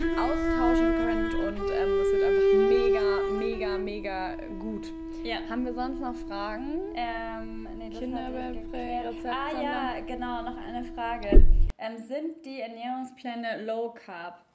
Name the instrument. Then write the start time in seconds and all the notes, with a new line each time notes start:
viola
0.00 E4
1.57 G4
3.52 F#4
3.88 E4